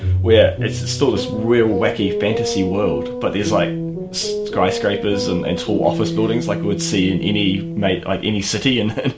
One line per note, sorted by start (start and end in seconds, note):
0.00 0.57 F#2
0.57 1.12 B2
1.12 1.69 B3
1.69 1.98 A#3
1.98 2.26 G#3
2.28 2.80 A#3
2.80 3.37 B3
3.42 3.94 E3
3.94 4.21 F#3
4.21 4.49 G#3
4.52 5.08 A#3
5.09 5.66 B3
5.66 7.92 E3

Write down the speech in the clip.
where it's still this real wacky fantasy world, but there's like skyscrapers and, and tall office buildings like we would see in any mate like any city in,